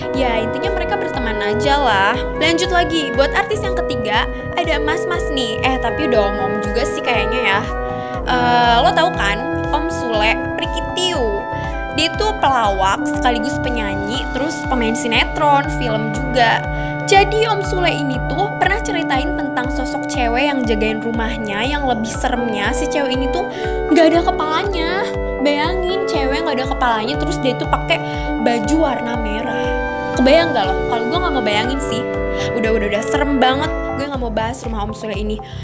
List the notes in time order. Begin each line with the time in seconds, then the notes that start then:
0.00 B3 D#4 F#4 B4
0.58 A#3
1.17 G#3 G#4
1.75 B4
2.32 F#3 F#4 C#5
2.92 A#4
3.52 B3 B4 D#5
4.71 A3
5.85 G#3 G#4
7.04 B3 A4
7.67 F#4
8.23 E3 E4 G#5
9.43 E4
10.58 C#4 A4 A5
11.72 G5
12.94 D4 F#5
15.29 D3
18.80 D4
21.15 C#4
22.35 B3 B4 G5
23.52 A3 F#4 F#5
24.71 G3 B4 E5
25.86 A3 C#4 A4
27.06 D3 D4 F#5
28.25 D4
28.80 C#4
29.41 B3 B4 G5
30.60 A3 F#4 F#5
31.73 G3 B4 E5
32.92 A3 C#4 A4
33.54 E4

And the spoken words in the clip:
Ya, intinya mereka berteman aja lah. Lanjut lagi, buat artis yang ketiga, ada mas-mas nih. Eh, tapi udah om-om juga sih kayaknya ya. Uh, lo tau kan, Om Sule Prikitiu. Dia itu pelawak sekaligus penyanyi, terus pemain sinetron, film juga. Jadi Om Sule ini tuh pernah ceritain tentang sosok cewek yang jagain rumahnya yang lebih seremnya si cewek ini tuh nggak ada kepalanya. Bayangin cewek nggak ada kepalanya terus dia tuh pakai baju warna merah. Kebayang gak loh? Kalau gue nggak mau bayangin sih. Udah udah udah serem banget. Gue nggak mau bahas rumah Om Sule ini.